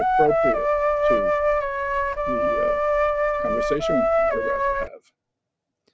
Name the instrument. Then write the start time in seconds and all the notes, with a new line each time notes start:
flute
0.00 F#5
0.28 E5
0.53 D5
1.60 C#5
2.15 D5
3.79 E5
4.30 C#5